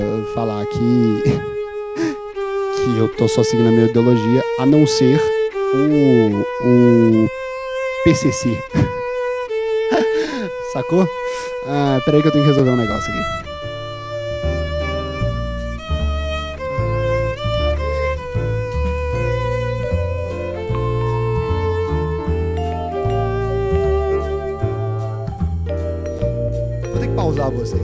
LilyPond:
\new Staff \with { instrumentName = "violin" } { \time 4/4 \tempo 4 = 76 gis'2. g'4 | a'4 ais'4 a'4 g'8 a'8 | b'4 c''2 b'4 | a'4 b'2 d''4 |
e''4 d''2. | dis''4 c''4 d''8 c''8 b'4~ | b'2 a'2~ | a'4 g'2. | }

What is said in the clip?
falar que. que eu tô só seguindo a minha ideologia, a não ser o, o PCC. Sacou? Ah, peraí que eu tenho que resolver um negócio aqui. Vou ter que pausar você.